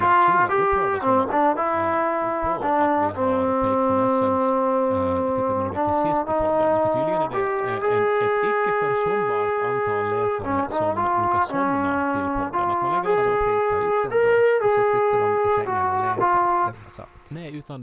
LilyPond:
\new Staff \with { instrumentName = "trombone" } { \time 4/4 \tempo 4 = 115 f'4 g'4 c'8 d'8 e'4~ | e'4 d'4 c'2~ | c'2. d'4 | dis'2 g'4 gis'4~ |
gis'1 | cis'8 dis'8 f'4 cis'2 | f'4 gis'2 ais'4 | gis'2 fis'4 f'4 | }